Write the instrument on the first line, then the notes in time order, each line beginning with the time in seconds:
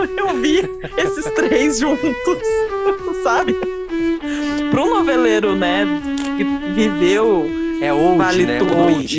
viola
0.00 F#4
0.90 G4
1.21 A4
1.80 B4
2.40 A4
2.68 G4
2.98 F#4
3.89 E4
4.21 D4
4.82 E4
5.43 D4
6.01 C#4
6.60 D4
7.21 E4
8.40 D4